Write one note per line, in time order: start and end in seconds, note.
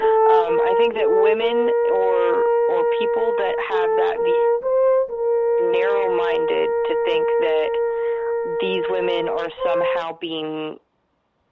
0.00 0.46 A4
0.46 0.92 A#4
0.94 1.39 A4
1.39 3.69 A#4
3.70 4.15 A4
4.15 4.61 A#4
4.62 5.08 C5
5.08 9.57 A#4
9.57 10.03 C5